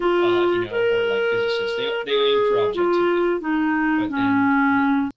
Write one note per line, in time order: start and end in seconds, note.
0.00 0.66 F4
0.70 2.06 A#4
2.06 2.74 G#4
2.74 3.40 F4
3.40 4.08 D#4
4.08 5.11 C#4